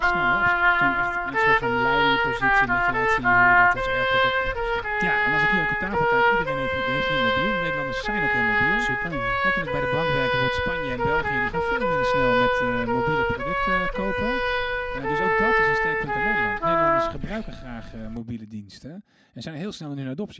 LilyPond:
\new Staff \with { instrumentName = "oboe" } { \time 4/4 \tempo 4 = 112 f'2~ f'8 a'8 ais'4~ | ais'8 g'8 f'8 a'8 f'4 c''4~ | c''8 ais'8 gis'2 ais'4 | c''2. gis'4~ |
gis'4 cis''4 b'2~ | b'8 ais'8 gis'8 ais'8 b'2 | ais'4 cis''4 b'2 | a'2 gis'4 e'4 | }